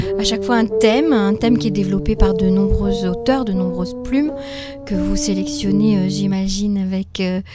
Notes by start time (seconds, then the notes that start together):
0.00 G3
0.69 A3
1.40 D3
2.16 A3
2.82 A#3
3.52 B3
4.25 C#4
4.92 D4
5.63 D3